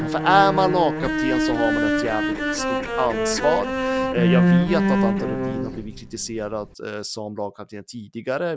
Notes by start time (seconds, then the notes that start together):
0.00 D#3
1.04 D#4
1.54 D4
2.08 D#4
2.38 D4
2.57 C4
2.84 A#3
3.11 A3
3.39 B3
3.63 C4
4.15 F3
4.66 G3
5.20 C3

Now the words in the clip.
på, för är man lagkapten så har man ett jävligt stort ansvar. Eh, jag vet att Anton Rudin har blivit kritiserad eh, som lagkapten tidigare.